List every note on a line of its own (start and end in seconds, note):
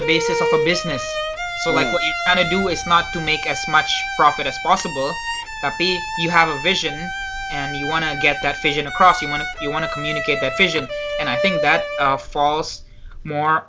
0.00 0.68 A#4
0.70 1.36 D#5
1.36 2.69 F5
2.69 4.74 G5
4.76 5.44 A#5
5.45 6.82 A5
6.83 8.86 G5
8.86 9.55 F#5
9.56 10.88 E5
10.88 12.25 D5